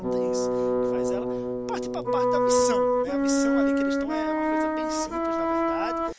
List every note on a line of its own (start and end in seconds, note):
0.00 2.03 B2
2.03 3.05 B3
3.06 4.07 C#4
4.07 5.08 D#4
5.10 6.12 E4